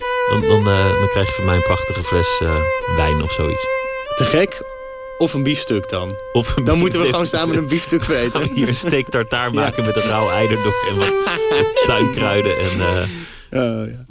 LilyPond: \new Staff \with { instrumentName = "violin" } { \time 4/4 \tempo 4 = 148 b'4 a'8 b'4. c''4~ | c''4 b'4 c''4 b'4 | c''2 d''4 c''4~ | c''1~ |
c''1~ | c''1 | d''4 c''4 b'4 g'4 | a'4 b'4 c''4. b'8 | }